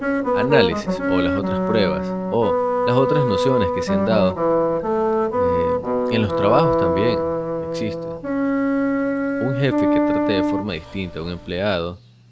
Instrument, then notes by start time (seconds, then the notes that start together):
bassoon
0.00 C#4
0.23 B3
0.48 A#3
0.70 G#3
0.86 F#3
0.97 C#4
1.41 F#3
2.40 B3
3.86 G3
4.09 F#3
4.34 E3
4.82 A3
5.30 B3
5.82 B2
6.26 E3
8.22 C#4
9.69 D4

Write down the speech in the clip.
análisis o las otras pruebas o las otras nociones que se han dado. Eh, en los trabajos también existe. Un jefe que trate de forma distinta a un empleado